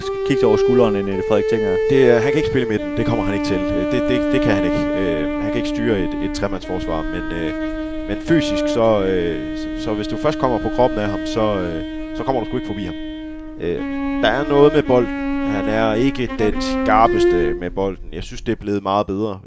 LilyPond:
\new Staff \with { instrumentName = "viola" } { \time 4/4 \tempo 4 = 109 g'2 a'2~ | a'4 d'2.~ | d'1 | dis'2. d'4 |
dis'1~ | dis'1~ | dis'4 cis'4 dis'4 cis'4~ | cis'4. c'16 ais16 c'4 f'4 | }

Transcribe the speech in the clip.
skal kigge over skulderen, end det Frederik Tinger. det, han kan ikke spille i midten, det kommer han ikke til. Øh, Det, det, det kan han ikke. Øh, han kan ikke styre et, et tremandsforsvar, men, øh, men fysisk, så, øh, så, så hvis du først kommer på kroppen af ham, så, øh, så kommer du sgu ikke forbi ham. Øh, der er noget med bolden. Han er ikke den skarpeste med bolden. Jeg synes, det er blevet meget bedre.